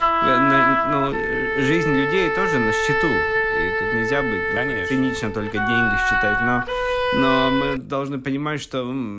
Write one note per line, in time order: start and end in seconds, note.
0.00 1.09 E4
1.12 5.54 A4
5.54 6.65 F#4
6.67 7.77 B4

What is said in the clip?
ну, жизнь людей тоже на счету. И тут нельзя быть ну, цинично только деньги считать. Но, но мы должны понимать, что